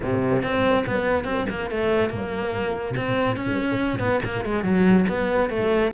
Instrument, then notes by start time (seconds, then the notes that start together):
cello
0.02 C3
0.42 C4
0.86 B3
1.24 C4
1.49 A#3
1.70 A3
2.09 A#3
2.96 C4
3.36 C#4
3.99 B3
4.24 A#3
4.44 G#3
4.63 F#3
5.08 B3
5.49 A3